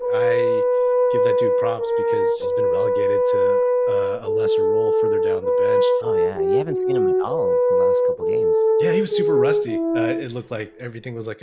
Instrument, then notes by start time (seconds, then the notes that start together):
horn
0.00 B4
1.78 A#4
2.40 B4
4.24 A4
5.42 B4
6.03 A4
6.35 G4
6.66 F#4
7.27 B4
8.18 A4
9.08 G#4
9.66 E4